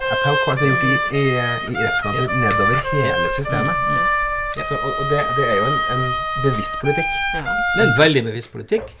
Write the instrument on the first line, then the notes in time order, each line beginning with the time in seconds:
oboe
0.00 C5
0.56 D5
1.12 D#5
1.74 F5
2.02 D#5
2.27 D5
2.83 C5
3.44 D5
4.56 D#5
6.84 G5
7.44 F5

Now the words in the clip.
appellate courts, de har gjort det i, i, i rettsinstanser nedover hele systemet. Ja. Så, og og det, det er jo en, en bevisst politikk. Ja. Det er en veldig bevisst politikk.